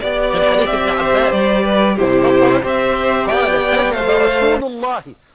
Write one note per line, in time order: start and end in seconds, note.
0.00 0.66 B3
0.00 1.98 G4
0.00 0.97 D5
0.00 0.66 D5
0.66 1.32 C4
0.66 1.31 E5
0.97 1.63 C5
1.31 1.97 G3
1.31 1.97 D5
1.63 1.95 B4
1.95 2.63 C3
1.95 2.62 E4
1.95 2.61 G4
1.95 2.63 C5
2.62 3.29 C4
2.62 3.94 G4
2.62 3.28 C5
2.62 3.27 E5
3.27 3.95 B3
3.27 3.94 D5
3.27 3.92 G5
3.92 4.61 A3
3.92 4.61 A4
3.92 4.60 C5
3.92 4.58 F5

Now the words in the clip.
من حديث ابن عباس مختصرا قال سجد رسول الله